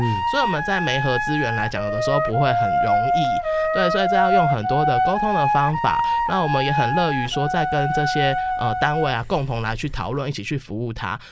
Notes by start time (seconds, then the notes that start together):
0.00 A#5
0.55 G#5
1.73 D#5
2.31 F5
3.43 D#5
3.98 F5
4.61 F#5
5.13 G#5
5.72 A#5
6.27 G#5
7.32 F#5